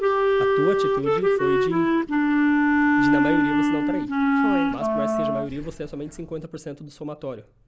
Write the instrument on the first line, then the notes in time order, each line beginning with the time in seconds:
clarinet
0.00 G4
1.03 A4
1.21 G4
1.37 F#4
1.69 E4
2.08 D4
4.07 C#4
4.78 A3